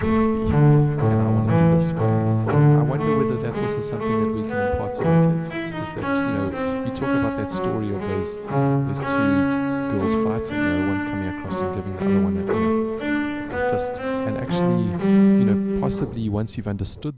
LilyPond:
\new Staff \with { instrumentName = "double bass" } { \time 4/4 \tempo 4 = 120 a4 d4 a,4 e4 | a,4 d4 a4 gis4 | a4 b4 e4 e'8 dis'8 | cis'4 c'4 cis'4 fis4 |
gis4 cis4 cis'2 | a4 d'2 fis4 | g4 a4 d'4 b4 | c'4 f4 g2 | }